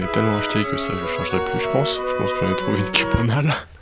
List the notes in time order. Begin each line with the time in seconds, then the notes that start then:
0.00 E4 G#4 B4 E5
0.31 D#4
0.62 C#4 C#5
1.01 B3
1.28 A#3 F#4 F#5
1.62 E5
1.93 B3 B4 D#5
2.58 F#3 C#5
2.92 E4 A#4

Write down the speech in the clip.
ai tellement acheté que ça, je changerai plus, je pense. Je pense que j'en ai trouvé une qui est pas mal.